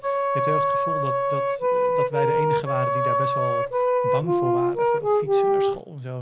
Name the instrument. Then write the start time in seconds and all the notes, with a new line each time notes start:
saxophone
0.00 C#5
1.58 B4
2.10 A#4
2.63 C#5
3.70 B4
4.22 F4
4.74 A#4
5.00 G#4
5.23 G4